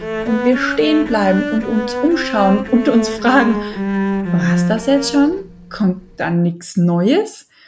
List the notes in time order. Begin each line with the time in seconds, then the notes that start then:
0.00 A3
0.26 B3
0.52 C#4
0.79 A3
1.09 D4
1.61 B3
2.11 C4
2.67 A3
3.19 G#3
3.76 G3
4.24 F3
4.78 A#3